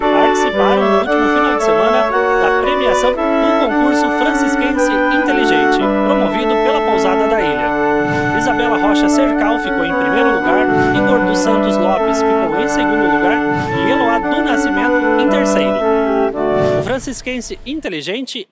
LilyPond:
<<
  \new Staff \with { instrumentName = "clarinet" } { \time 4/4 \tempo 4 = 114 d''4. e''8 fis''4 e''4 | fis''4 d''4 e''4 fis''4~ | fis''4 g''4 fis''4 e''4~ | e''2 fis''2~ |
fis''4~ fis''16 e''8 fis''2~ fis''16~ | fis''4.~ fis''16 e''2 fis''16~ | fis''2 a''4 fis''4~ | fis''4 e''2 d''4 | }
  \new Staff \with { instrumentName = "flute" } { \time 4/4 a'4 b'8 cis''8 d''4 cis''4~ | cis''4 b'4 a'2~ | a'4 b'4 fis'4 b'4 | a'1~ |
a'2~ a'8. cis''4 fis'16~ | fis'8. b'2 a'4~ a'16~ | a'1 | b'2 a'8 g'8 fis'4 | }
  \new Staff \with { instrumentName = "clarinet" } { \time 4/4 fis'4 g'4 a'2 | fis'2 e'4 d'4~ | d'1~ | d'4 cis'4 d'2~ |
d'2~ d'8. cis'4 d'16~ | d'2~ d'8. cis'4 d'16~ | d'2 e'4 d'4~ | d'2 cis'4 a4 | }
  \new Staff \with { instrumentName = "bassoon" } { \time 4/4 d'4 g4 d'4 a4 | ais4 b4 cis'4 d'4 | cis'4 b4 a4 g4 | a2 d2~ |
d8. d'4. cis'8 b8 ais8 b16~ | b16 a8 g8 fis8 g4 a4 d16~ | d2 cis'4 d'8 cis'8 | b8 a8 g4 a4 d4 | }
>>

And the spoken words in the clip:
participaram no último final de semana da premiação do concurso Francisquense Inteligente, promovido pela Pousada da Ilha. Isabela Rocha Cercal ficou em primeiro lugar, Igor dos Santos Lopes ficou em segundo lugar e Eloá do Nascimento em terceiro. O Francisquense Inteligente